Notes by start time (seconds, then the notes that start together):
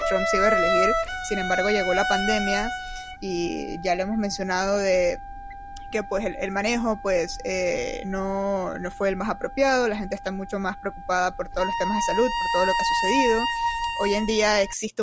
0.00 E5
1.07 F#5
3.15 G5
11.58 A#5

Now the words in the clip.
Trump se iba a reelegir. Sin embargo, llegó la pandemia y ya lo hemos mencionado de que pues el, manejo pues eh, no, no, fue el más apropiado, la gente está mucho más preocupada por todos los temas de salud, por todo lo que ha sucedido. Hoy en día existe